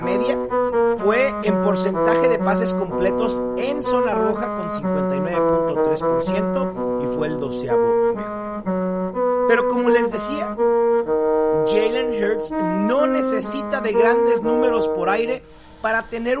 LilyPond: \new Staff \with { instrumentName = "bassoon" } { \time 4/4 \tempo 4 = 125 b,4 b8 ais8 gis4 fis4 | e4 fis4 b,2 | b8 a8 gis4 fis4 e4 | dis8 e8 fis4 b,2 |
ais4 gis4 fis4 b4~ | b8 ais8 gis4 ais4 dis4~ | dis2 dis'4 c'4 | gis4 ais4 dis2 | }